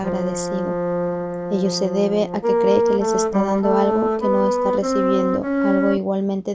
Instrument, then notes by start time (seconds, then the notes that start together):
bassoon
0.02 F3
2.42 A#3
2.99 A3
3.32 G3
3.61 A3
4.19 B3
4.81 C4
5.40 C#4